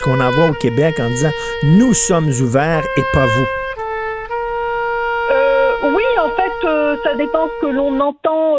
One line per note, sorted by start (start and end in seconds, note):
0.00 0.52 B4
0.52 2.66 A#4
2.72 3.76 C5
3.76 4.29 A4
4.29 8.02 A#4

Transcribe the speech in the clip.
qu'on envoie au Québec en disant nous sommes ouverts et pas vous. Euh, oui, en fait, euh, ça dépend ce que l'on entend